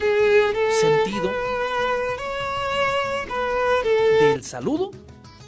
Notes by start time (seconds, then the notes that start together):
0.00 G#4
0.54 A4
1.11 B4
2.17 C#5
3.29 B4
3.83 A4